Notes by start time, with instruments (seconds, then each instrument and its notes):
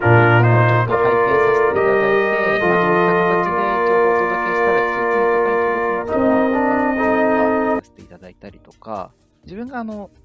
0.00 tuba A#2, trombone D4, horn F4, trumpet A#4
0.43 trombone D#4, trumpet C5
0.86 tuba A#3, trombone F4, horn A#4, trumpet D5
1.28 tuba A3
1.74 tuba G3, trombone G4, trumpet D#5
2.58 tuba F3, trombone F4, horn A4
3.45 tuba A#3, horn A#4, trumpet D5
6.07 tuba C4, trombone D#4, trumpet D#5
6.53 trombone D4
6.97 trombone D#4, horn A4